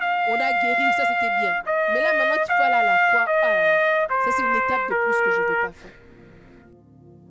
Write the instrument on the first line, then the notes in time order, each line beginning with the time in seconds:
trumpet
0.00 F5
1.65 D#5
2.48 F5
3.26 D#5
4.09 C5
4.90 A#4